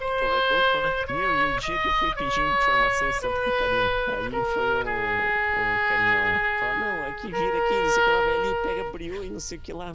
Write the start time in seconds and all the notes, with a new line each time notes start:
0.00 C5
1.07 C#5
1.62 D#5
2.16 C#5
3.21 B4
4.32 A#4
4.85 G#4
7.32 A#4